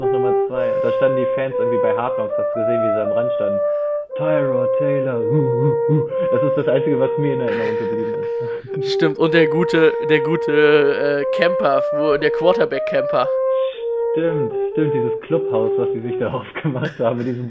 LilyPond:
\new Staff \with { instrumentName = "horn" } { \time 4/4 \tempo 4 = 118 g'4 c''2 b'4 | c''8 d''8 e''4 d''2 | c''2 ais'2 | c''4 ais'2.~ |
ais'4 g'4 ais'2~ | ais'2 c''4 d''4 | ais'4 dis''8 d''8 c''4 ais'4 | a'8 g'8 a'4 g'4. fis'8 | }